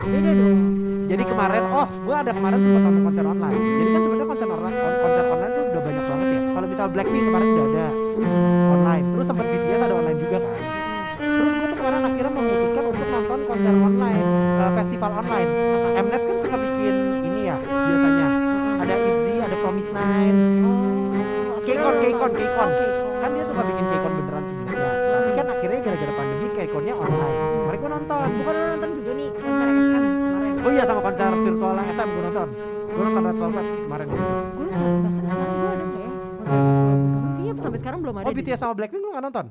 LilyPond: \new Staff \with { instrumentName = "double bass" } { \time 4/4 \tempo 4 = 51 g4 fis4 g4 a4 | b4 c'4 a4 f4 | ais4 dis'8 d'8 c'8 ais8 gis8 g8 | f4 ais4 c'4 cis'4 |
ais8 gis8 g4 gis8 ais8 b4 | fis4 b4 gis4 dis4 | gis4 cis'4 b8 a8 gis4 | a8 gis8 fis8 f8 fis4 cis4 | }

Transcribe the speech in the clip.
beda dong. Jadi kemarin, oh gue ada kemarin sempet nonton konser online Hmm. Jadi kan sebenarnya konser, orla- on- konser online tuh udah banyak banget ya Kalau misal Blackpink kemarin udah ada Hmm, online Terus sempet BTS ada online juga kan mm-mm. Terus gue tuh kemarin akhirnya memutuskan untuk nonton konser online eh, Festival online Apa? Mnet kan suka bikin ini ya biasanya Mm-mm. Ada ITZY, ada Fromis Nine Oh, akhirnya K-Con, lo K-Con, nonton. K-Con. Oh, K-Con. Kan dia suka bikin K-Con beneran sebenarnya. Tapi kan akhirnya gara-gara pandemi K-Connya online. Mm-mm. Kemarin gue nonton. Bukan lo nonton juga nih konser SM kemarin. Oh iya sama konser virtual SM gue nonton. Mm-mm. Gue nonton Red Velvet kemarin di situ. Gue bahkan sekarang gue ada nggak ya konser virtual yang gue tonton? Kayaknya sampai sekarang belum ada. Oh BTS sama Blackpink lu gak nonton?